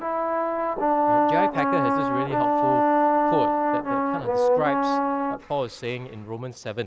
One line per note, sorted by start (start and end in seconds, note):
0.00 0.77 E4
0.79 1.52 D4
1.52 2.29 C#4
2.30 3.83 D4
3.83 4.22 C#4
4.24 4.62 B3
4.62 5.39 C#4